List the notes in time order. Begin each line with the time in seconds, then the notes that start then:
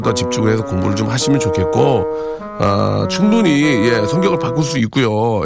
0.01 B2
0.57 C#3
1.18 D#3
2.38 G#3
2.98 F#3
3.59 E3